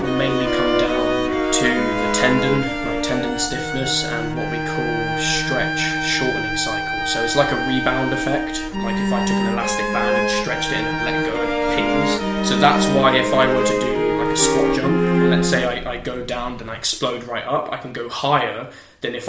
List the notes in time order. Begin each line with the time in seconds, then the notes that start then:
0.00 B3 D#4 F#4 D#5
0.45 F4 D5
0.87 F#4 D#5
1.32 A#3 F5
1.75 G#3 B4
2.62 A#3 D4 A#4
3.08 F#5
3.50 D#3 D#4
4.35 G5
6.97 D#4
8.71 G3 A#5
9.58 G#3 C5 G#5
10.44 D#3 A#4 G5
11.31 A#3 D4 F5
11.77 G#3
12.18 G3 D#4 D#5
13.06 G#3 C5
13.50 G#4
13.93 D#3 A#4
14.37 C#4 G4
14.80 F3 C4 F4 G#4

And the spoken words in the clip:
will mainly come down to the tendon, like tendon stiffness, and what we call stretch shortening cycle. So it's like a rebound effect. Like if I took an elastic band and stretched it and then let go and it pings. So that's why if I were to do like a squat jump, and let's say I, I go down, then I explode right up, I can go higher than if